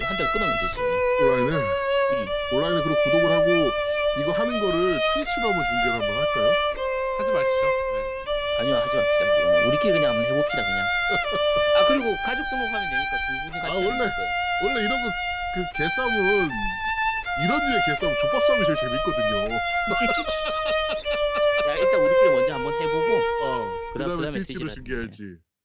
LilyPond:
\new Staff \with { instrumentName = "violin" } { \time 4/4 \tempo 4 = 80 e''4 b'4 cis''4 d''4~ | d''2 dis''4 f''4 | d''4 c''2 d''4~ | d''2 f''4 d''4 |
g''2 f''2~ | f''4 g''4 a''4 f''4 | d''4 dis''4 f''4 dis''4 | d''4 c''4 ais'2 | }